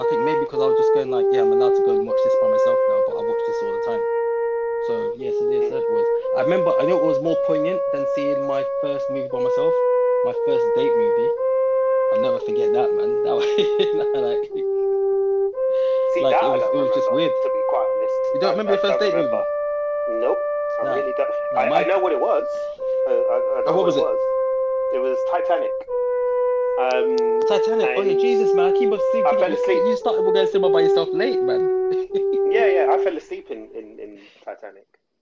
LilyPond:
\new Staff \with { instrumentName = "horn" } { \time 4/4 \tempo 4 = 58 ais'8 a'8 g'4 c''4 ais'4~ | ais'4 gis'8 ais'8 c''4 cis''4~ | cis''4 b'4 ais'4 c''4 | gis'2 g'4 c''4~ |
c''2 d''2~ | d''2 c''2~ | c''4 b'4 a'4 g'4 | c''8 b'8 a'8 g'8 fis'4 g'4 | }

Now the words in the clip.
I think maybe because I was just going like, yeah, I'm allowed to go and watch this by myself now, but I watch this all the time. So yeah, so yeah, so that was. I remember. I know it was more poignant than seeing my first movie by myself, my first date movie. I'll never forget that, man. That was like. See like, that it I was- don't it was remember. just weird. To be quite honest, You don't I- remember I your first date remember. movie? Nope, I Nah. really don't. Nah, I, my- I know what it was. Uh, I, I know what what, was it it? was. It was Titanic. Um, Titanic. oh yeah, Jesus, man! I keep on seeing I fell asleep. you started going cinema by yourself late, man. Yeah, yeah, I fell asleep in in, in Titanic.